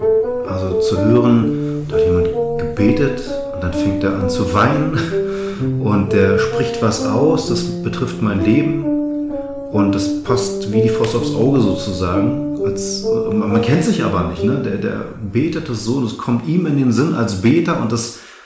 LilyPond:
\new Staff \with { instrumentName = "tuba" } { \time 4/4 \tempo 4 = 129 a8 b8 cis'8 a8 d'4 d4 | a4 ais4 b4 cis'4 | d'4 b4 c'8 e8 g4 | c4 a4 ais4 c'4 |
f2 e'4 d'4 | cis'4 d'4 g4 a4 | d4 cis'4 d'4 g4 | a4 ais4 e8 fis8 g4 | }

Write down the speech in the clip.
Also zu hören, da hat jemand gebetet und dann fängt er an zu weinen und der spricht was aus, das betrifft mein Leben und das passt wie die Faust aufs Auge sozusagen. Als, man kennt sich aber nicht, ne? Der, der betet das so, das kommt ihm in den Sinn als Beter und das